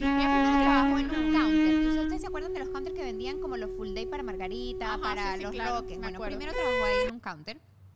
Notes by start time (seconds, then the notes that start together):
0.00 C#4
1.11 D#4
2.18 F#4
6.52 B4